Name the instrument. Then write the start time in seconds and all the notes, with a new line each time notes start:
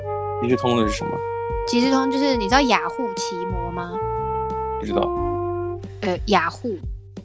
saxophone
0.00 G#4
0.49 C#5
0.96 A#4
3.88 A4
4.84 F4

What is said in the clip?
即时通的是什么？即时通就是你知道雅虎奇摩吗？不知道。呃，雅虎。